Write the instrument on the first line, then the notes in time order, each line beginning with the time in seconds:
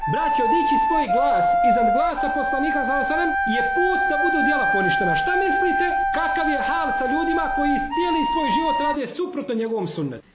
flute
0.00 A5
1.07 F5
2.14 G5
7.89 A#5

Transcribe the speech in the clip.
Braće, odići svoj glas iznad glasa poslanika za osanem je put da budu djela poništena. Šta mislite? Kakav je hal sa ljudima koji cijeli svoj život rade suprotno njegovom sunnetu?